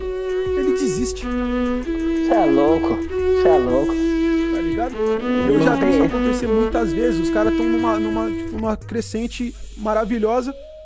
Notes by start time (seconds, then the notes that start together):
0.00 F#4
1.22 B3
1.86 E4
3.10 F#4
3.68 E4
4.93 A3
5.20 B3
5.52 C#4
6.09 B3
6.45 A3
6.71 E4